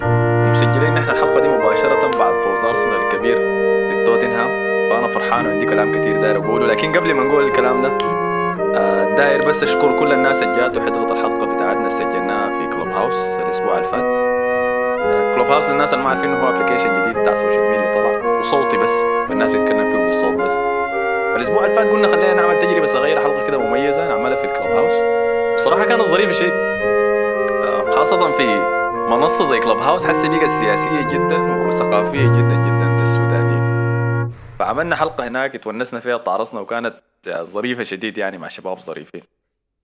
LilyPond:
<<
  \new Staff \with { instrumentName = "trumpet" } { \time 4/4 \tempo 4 = 56 ais'4. c''8 d''4 dis''4~ | dis''2 c''4. cis''8 | dis''4 f''4 cis''2~ | cis''4 dis''4 f''4 fis''8 f''8 |
dis''4 cis''4 dis''4 f''4 | dis''2 f''2 | dis''2 f''4 cis''4 | c''2 ais'2 | }
  \new Staff \with { instrumentName = "horn" } { \time 4/4 f'4 g'8 a'8 ais'2~ | ais'4 g'4 gis'2 | ais'4 f'2. | ais'4 b'2 ais'4 |
c''4 ais'4 gis'4. ais'8 | c''2 cis''2~ | cis''4 c''2 ais'4~ | ais'4 a'4 f'2 | }
  \new Staff \with { instrumentName = "trombone" } { \time 4/4 d'4 dis'4 f'4 ais4~ | ais4 dis'2 f'4 | dis'4 c'4 cis'2 | fis'2 gis'4 cis'4 |
gis'4 f'4 dis'4 f'8 g'8 | gis'2. ais'4~ | ais'4 gis'8 g'8 f'2 | fis'4 f'8 dis'8 cis'2 | }
  \new Staff \with { instrumentName = "tuba" } { \time 4/4 ais,4 ais4. gis8 g4~ | g4 dis4 gis4 g8 f8 | g4 a4 ais2 | fis4 b4 gis4 fis4 |
gis4 ais4 c'4 cis'4 | gis2 cis'4 ais4 | g4 gis4 a4 ais4 | dis4 f4 ais,2 | }
>>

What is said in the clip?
ومسجلين نحن الحلقة دي مباشرة بعد فوز أرسنال الكبير ضد توتنهام فأنا فرحان وعندي كلام كتير داير أقوله. لكن قبل ما نقول الكلام ده آه، داير بس أشكر كل الناس اللي جات وحضرت الحلقة بتاعتنا سجلناها في كلوب هاوس الأسبوع اللي فات. آه، كلوب هاوس للناس اللي ما عارفين هو application جديد بتاع ال social media طلع. وصوتي بس فالناس بتتكلم فيه بالصوت بس. فالأسبوع اللي فات قلنا خلينا نعمل تجربة صغيرة حلقة كده مميزة نعملها في الكلوب هاوس وصراحة كانت ظريفه شديد. آه، خاصة في منصة زي كلوب هاوس حسي بقى سياسية جدا وثقافية جدا جدا للسودانيين. فعملنا حلقة هناك تونسنا فيها تعرصنا وكانت ظريفة شديد يعني مع شباب ظريفين.